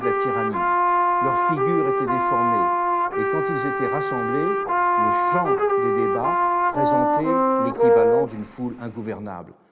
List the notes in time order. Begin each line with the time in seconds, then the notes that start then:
0.00 G4
0.53 F4
1.56 G4
2.07 F4
3.11 G4
4.68 F4
5.45 G4
5.58 G#4
5.68 G4
6.23 F4
6.74 D4
7.23 C4
7.75 A#3